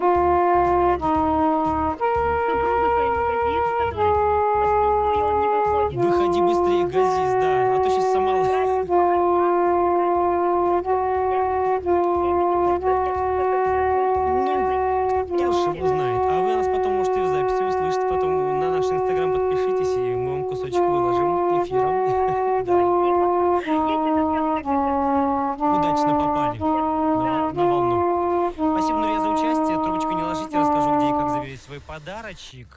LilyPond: \new Staff \with { instrumentName = "saxophone" } { \time 4/4 \tempo 4 = 61 f'4 dis'4 ais'2 | gis'2 f'4 fis'4~ | fis'4 f'2 fis'4 | f'4 fis'2~ fis'8 f'8 |
fis'1~ | fis'4 f'4 fis'4 f'4 | dis'4 cis'4 d'4 dis'4 | f'4 dis'2 d'4 | }